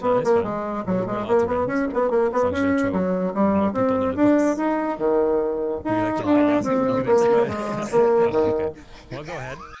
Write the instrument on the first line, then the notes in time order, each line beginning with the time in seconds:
bassoon
0.00 B3
0.24 A#3
0.43 G#3
0.86 F#3
1.06 G#3
1.27 A#3
1.47 B3
1.66 C#4
1.93 B3
2.10 A#3
2.32 B3
2.50 C#4
2.92 F#3
3.34 G3
3.73 C4
4.15 D4
4.56 D#4
4.98 D#3
5.84 D#4
6.24 D4
6.63 C4
7.06 A#3
7.47 G#3
7.91 A#3
8.30 D#3